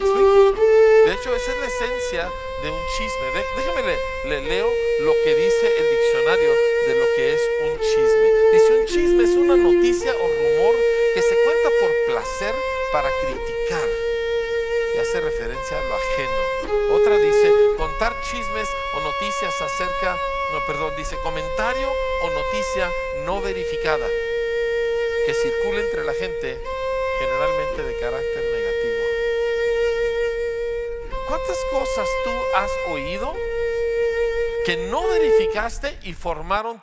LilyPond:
\new Staff \with { instrumentName = "viola" } { \time 4/4 \tempo 4 = 54 g'8 a'8 b'4 c''2 | ais'2. a'4 | f'4 ais'2 c''4 | ais'2 c''4 gis'4 |
cis''2. c''4~ | c''4 ais'2. | c''4 ais'2. | c''2 ais'4. a'8 | }